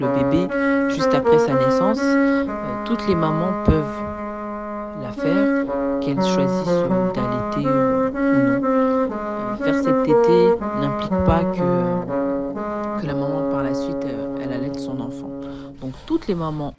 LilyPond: \new Staff \with { instrumentName = "bassoon" } { \time 4/4 \tempo 4 = 122 cis4 cis'4 c'8 ais8 c'4 | cis'4 gis2.~ | gis2~ gis8 cis'4 cis8~ | cis8 fis4 f8 fis8 gis4 c'8~ |
c'8 cis'4 c'4 gis4 cis'8 | c'8 ais4 gis4 fis4 f8~ | f8 cis4 gis4 cis4.~ | cis1 | }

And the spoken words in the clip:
le bébé juste après sa naissance, euh, toutes les mamans peuvent la faire, qu'elles choisissent euh, d'allaiter ou non. faire cette tétée n'implique pas que que la maman par la suite elle allait son enfant. Donc toutes les mamans